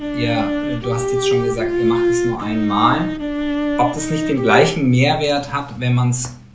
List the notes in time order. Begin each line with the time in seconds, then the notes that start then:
0.00 D4
0.81 G4
1.57 F4
2.40 D#4
3.19 D4
3.96 D#4
4.36 G4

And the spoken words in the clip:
Ihr, du hast jetzt schon gesagt, ihr macht es nur einmal. Ob das nicht den gleichen Mehrwert hat, wenn man es